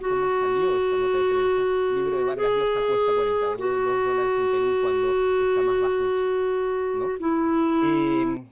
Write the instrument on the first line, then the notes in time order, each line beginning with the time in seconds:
clarinet
0.00 F#4
2.36 G#4
3.58 F#4
7.19 E4